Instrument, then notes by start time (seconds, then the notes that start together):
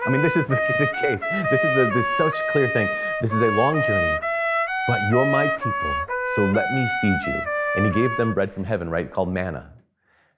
trumpet
0.00 B4
0.49 D#5
0.93 F#5
1.21 E5
1.43 D#5
1.90 C#5
2.32 D#5
3.29 C#5
3.73 D#5
4.21 E5
4.67 F#5
5.11 D#5
5.60 C#5
6.08 B4
6.53 F#5
7.22 E5
7.45 D5
7.91 C#5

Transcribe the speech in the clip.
I mean, this is the, the case. This is the, this such clear thing. This is a long journey, but you're my people, so let me feed you. And he gave them bread from heaven, right? Called manna.